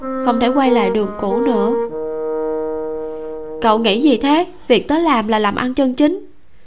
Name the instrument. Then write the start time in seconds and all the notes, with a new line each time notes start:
bassoon
0.00 C4
0.63 A#3
0.99 G#3
1.27 A#3
1.88 D#3